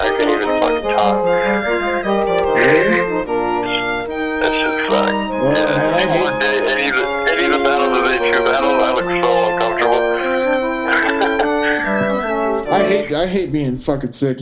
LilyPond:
<<
  \new Staff \with { instrumentName = "violin" } { \time 4/4 \tempo 4 = 147 dis''2. f''4~ | f''4 dis''8 d''8 c''2 | ais'4 f''4 g''2 | ais''4 gis''2.~ |
gis''4 f''2 g''4~ | g''2 a''2 | g''2. a''8 g''8 | fis''4 e''2 d''4 | }
  \new Staff \with { instrumentName = "horn" } { \time 4/4 ais'4 gis'8 ais'8 c''2 | d''8 c''8 ais'2 a'4 | f'4 ais'2.~ | ais'4 c''2.~ |
c''4 gis'2. | cis''4 c''2~ c''8. e''16 | d''4 c''4. ais'8 a'4~ | a'4 b'4 a'8 g'8 fis'4 | }
  \new Staff \with { instrumentName = "saxophone" } { \time 4/4 g'8 f'8 dis'4 gis'2 | f'4 g'2 f'8 dis'8 | d'2 dis'2~ | dis'1~ |
dis'4 cis'4 f'2~ | f'4 e'4 f'2~ | f'4. d'8 e'2 | d'4. cis'16 b16 cis'4 a4 | }
  \new Staff \with { instrumentName = "bassoon" } { \time 4/4 dis'8 d'8 c'8 ais8 gis8 g8 f8 g8 | ais8 gis8 g8 f8 dis4 f4 | ais,2 dis'2 | g4 gis2.~ |
gis4 cis4 cis'4 c'4 | ais4 c'4 f2 | ais4 c'2 cis'4 | d'4 g4 a4 d4 | }
>>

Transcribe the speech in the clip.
I couldn't even fucking talk. Really? That shit sucked. Well, yeah, man, I hate- want any, of the any of the battles of the two battles, I look so uncomfortable. I hate I hate being fucking sick.